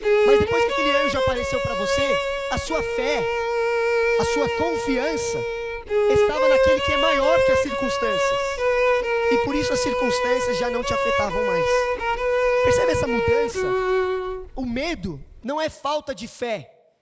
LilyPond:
\new Staff \with { instrumentName = "violin" } { \time 4/4 \tempo 4 = 133 gis'4 ais'8 cis''4 c''8 cis''4~ | cis''2 ais'2~ | ais'1~ | ais'4 gis'4 c''4 cis''4 |
c''4 cis''2 b'4 | ais'4 b'2. | cis''4 b'4. ais'8 b'4~ | b'4 ais'4 fis'2 | }